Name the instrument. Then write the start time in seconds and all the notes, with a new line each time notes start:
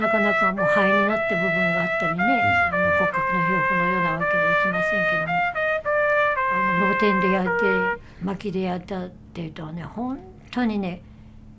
trumpet
0.00 E5
0.57 D5
1.09 E5
2.17 F5
2.71 D5
3.13 C5
4.19 D5
4.72 D#5
5.27 F5
5.54 D#5
5.85 D5
6.36 C5
7.45 A#4